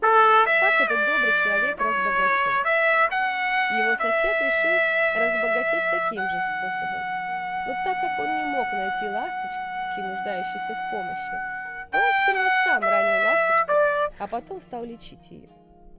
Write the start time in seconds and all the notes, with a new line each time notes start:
0.02 A4
0.46 E5
0.87 D5
1.78 C#5
2.64 E5
3.10 F#5
3.98 E5
6.15 F#5
11.92 G5
12.34 F#5
12.81 E5
13.67 D5